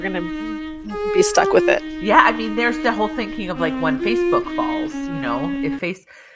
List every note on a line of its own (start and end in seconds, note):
0.00 0.87 D#4
0.89 1.34 G#4
1.34 1.54 G4
1.54 1.77 F4
1.77 3.55 D#4
3.55 3.99 C4
3.99 4.44 F4
4.45 4.89 D#4
4.90 5.79 C#4